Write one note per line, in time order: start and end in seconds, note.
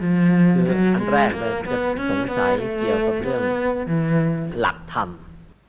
0.00 0.65 F3
0.68 0.98 F#3
0.98 1.30 G#3
1.32 1.64 A#3
1.65 1.97 B3
1.97 2.27 C#4
2.27 2.58 B3
2.58 3.23 A3
3.23 3.86 B3
3.86 4.51 E3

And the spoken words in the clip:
คืออันแรกเลยจะสงสัยเกี่ยวกับเรื่องหลักธรรม